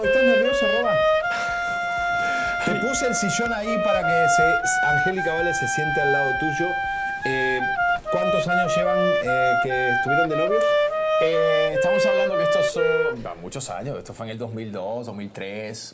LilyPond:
\new Staff \with { instrumentName = "clarinet" } { \time 4/4 \tempo 4 = 146 c''4 cis''4 dis''4 f''4~ | f''1~ | f''8. dis''4 f''4. fis''8.~ | fis''8 g''2.~ g''8~ |
g''4. gis''4 g''8 f''8 dis''8~ | dis''8 f''8 dis''8 d''4 f''4 g''8~ | g''8 f''8 dis''8 d''4 dis''4 d''8~ | d''8 c''4. d''4 ais'4 | }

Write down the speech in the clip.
¿Hoy estás nervioso, Roba? Te puse el sillón ahí para que se, Angélica Vale se siente al lado tuyo. Eh, ¿Cuántos años llevan eh, que estuvieron de novios? Eh, estamos hablando que estos son muchos años, esto fue en el 2002, 2003.